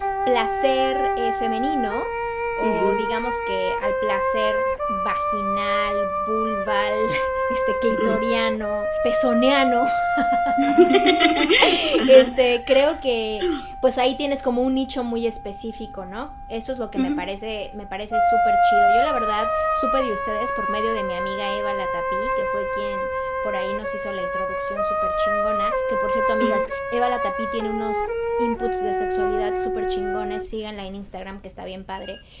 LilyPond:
\new Staff \with { instrumentName = "flute" } { \time 4/4 \tempo 4 = 63 g'2 ais'2 | c''4 d''2 c''4~ | c''4 dis''4 f''2 | g''1~ |
g''2. f''4 | dis''4 cis''4 c''2~ | c''4 cis''4 dis''4 c''4 | cis''4 gis'8 ais'8 fis'2 | }